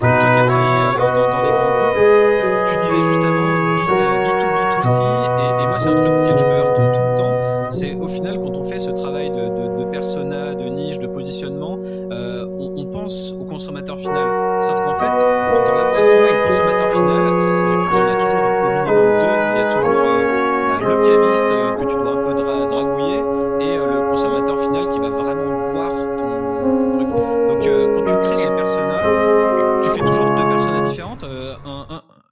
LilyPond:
<<
  \new Staff \with { instrumentName = "trumpet" } { \time 4/4 \tempo 4 = 62 b'8 cis''8 dis''2 cis''4~ | cis''4 dis''2. | cis''1~ | cis''2.~ cis''8 dis''8~ |
dis''4. cis''2 b'8~ | b'8 cis''4 dis''4 f''4.~ | f''1~ | f''4 dis''2 cis''4 | }
  \new Staff \with { instrumentName = "horn" } { \time 4/4 fis'4 b'2. | ais'4 b'4 fis'2~ | fis'1~ | fis'2~ fis'8 ais'4 b'8~ |
b'2~ b'8 ais'4 gis'8~ | gis'4 fis'8 gis'2~ gis'8~ | gis'1 | ais'2 gis'8 fis'8 f'4 | }
  \new Staff \with { instrumentName = "trombone" } { \time 4/4 dis'8 e'8 fis'4 gis'2 | fis'2 b2 | ais1~ | ais2~ ais8 fis'4.~ |
fis'8 gis'2 fis'4 dis'8~ | dis'8 cis'4 c'4 cis'4.~ | cis'1~ | cis'2 c'4 gis4 | }
  \new Staff \with { instrumentName = "tuba" } { \time 4/4 b,4 b8 ais8 gis8 fis8 e4 | fis4 b,4 dis8 cis8 b,4 | fis1~ | fis2.~ fis8 b8 |
ais8 gis8 fis8 f4 fis4 gis8~ | gis8 ais4 gis4 cis'4.~ | cis'2.~ cis'8 c'8 | ais8 gis8 fis4 gis4 cis4 | }
>>